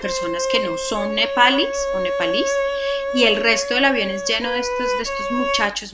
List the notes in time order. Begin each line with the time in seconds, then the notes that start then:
0.00 C5
0.95 C#5
4.40 B4
5.04 C#5